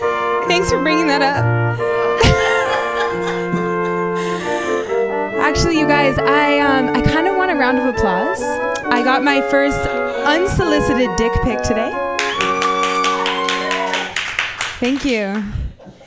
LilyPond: <<
  \new Staff \with { instrumentName = "trumpet" } { \time 4/4 \tempo 4 = 136 d''4 c''2 ais'4 | d''4 f''4 d''4 c''4~ | c''2 d''4 e''4~ | e''4 d''4 e''4 fis''4~ |
fis''4 gis''4 a''4 gis''4 | fis''4 f''2 fis''4 | gis''4 ais''4 gis''2 | fis''1 | }
  \new Staff \with { instrumentName = "horn" } { \time 4/4 ais'2 a'4 f'4 | ais'4 c''4. ais'4. | a'2 f'4 ais'4 | e'8 f'16 g'16 f'4 a'2~ |
a'4 b'4 cis''4 b'4 | a'8 b'8 cis''2. | b'4 ais'4 dis''4 cis''8 gis'8 | ais'1 | }
  \new Staff \with { instrumentName = "trombone" } { \time 4/4 f'4. c'8 f'8 dis'8 d'4 | f'1~ | f'2 d'8 c'8 ais8 d'8 | cis'4 a4 cis'4 d'4~ |
d'2 e'4 d'8 e'8 | fis'4 gis'2 cis'4 | f'4 fis'2 f'4 | cis'1 | }
  \new Staff \with { instrumentName = "tuba" } { \time 4/4 ais4 f2 ais,4 | ais4 a4 ais4 f4~ | f2 ais8 a8 g4 | a4 d4 a4 d'4 |
cis'4 b4 a4 b8 cis'8 | d'4 cis'4. b8 ais4 | gis4 fis4 b4 cis'4 | fis1 | }
>>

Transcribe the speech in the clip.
Thanks for bringing that up. Actually, you guys, I um, I kind of want a round of applause. I got my first unsolicited dick pic today. Thank you.